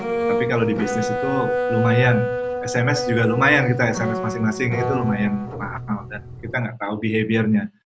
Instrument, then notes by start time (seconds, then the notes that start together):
double bass
0.00 A#3
0.80 B3
3.94 F#3
4.74 B2